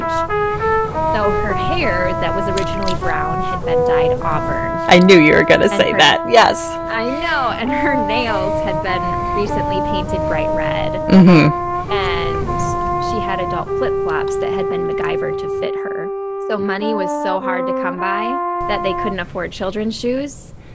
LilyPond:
\new Staff \with { instrumentName = "trombone" } { \time 4/4 \tempo 4 = 100 e'8 gis'8 a'8 dis'8 gis'8 fis'8 e'4~ | e'4 fis'4 b4 e'4~ | e'1~ | e'8. d'4 dis'4 f'4 d'16~ |
d'8. dis'2 f'4 g'16~ | g'8. f'2 g'4~ g'16~ | g'1 | d'4 c'4 f'2 | }